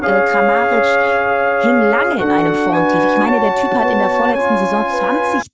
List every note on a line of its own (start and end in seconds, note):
0.00 2.19 C#4
0.00 2.18 G#4
0.00 2.18 C#5
0.00 2.19 F5
2.18 3.24 D4
2.18 4.36 F#4
2.18 2.73 A4
2.18 2.72 F#5
2.72 3.27 B4
2.72 3.27 G#5
3.24 3.79 C#4
3.24 4.90 C#5
3.24 4.34 A5
3.81 4.34 B3
4.34 5.43 C#4
4.34 5.43 F4
4.34 5.43 G#5
4.90 5.43 B4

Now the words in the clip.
äh, Kramaric hing lange in einem Formtief. Ich meine, der Typ hat in der vorletzten Saison 20